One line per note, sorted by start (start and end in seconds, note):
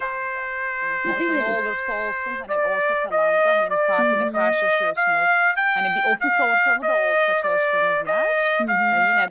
0.00 2.47 C5
2.47 3.09 D5
3.10 3.69 D#5
3.69 4.31 D5
4.33 4.95 D#5
4.96 5.56 F5
5.56 6.17 G5
6.19 6.81 F5
6.82 7.42 D#5
7.42 8.04 D5
8.05 8.67 D#5
8.67 9.28 F5